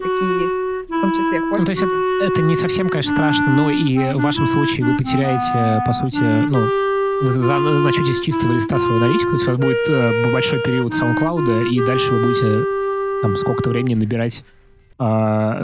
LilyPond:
\new Staff \with { instrumentName = "clarinet" } { \time 4/4 \tempo 4 = 138 fis'2 e'2 | fis'2. d'4~ | d'4 c'8 d'8 e'4 d'8 c'8 | b2 d'4 g'4~ |
g'4 f'2 e'4 | f'2 ais'2~ | ais'4 dis'4 f'4 g'4~ | g'1 | }